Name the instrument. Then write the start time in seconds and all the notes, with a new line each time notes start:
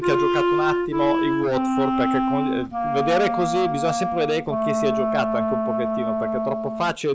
clarinet
0.00 F4
0.88 E4
1.48 C4
2.70 A#3
4.46 A3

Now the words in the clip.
chi ha giocato un attimo il Watford, perché con, eh, vedere così bisogna sempre vedere con chi si è giocato anche un pochettino, perché è troppo facile